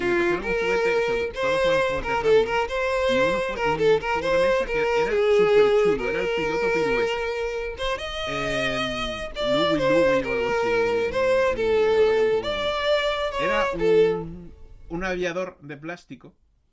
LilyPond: \new Staff \with { instrumentName = "violin" } { \time 4/4 \tempo 4 = 135 f'4 ais'2 c''4~ | c''8 ais'8 a'8 ais'8 c''2 | ais'8 a'8 ais'8 c''4 ais'4 gis'8~ | gis'4. ais'2~ ais'8~ |
ais'4. c''8 dis''2~ | dis''4 d''4 c''4 ais'4~ | ais'4 c''4 a'2 | d''2 cis''4 a'4 | }